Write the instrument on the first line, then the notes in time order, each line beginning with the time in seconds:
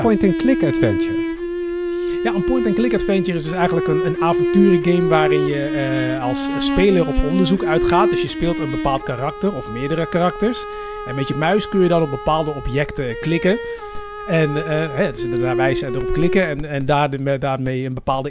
viola
0.00 E4
1.37 F4
3.45 F#4
4.16 F4
4.82 F#4
5.50 D#4
6.21 C#4
6.86 C4
7.58 F4
8.29 D#4
8.99 G#4
13.10 A#4
13.78 G#4
15.17 F4
15.85 F#4